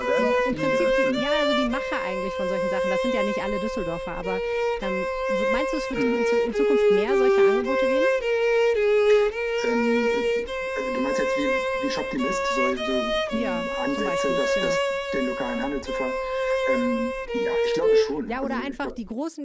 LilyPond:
\new Staff \with { instrumentName = "violin" } { \time 4/4 \tempo 4 = 106 b'4 c''4 d''4 c''4~ | c''2.~ c''8 ais'8~ | ais'8 c''2 ais'4 gis'8~ | gis'8 g'4 c''4 ais'4 gis'8~ |
gis'8 ais'2 c''4.~ | c''4. cis''4 dis''4 cis''8~ | cis''1 | c''2~ c''8 ais'4 a'8 | }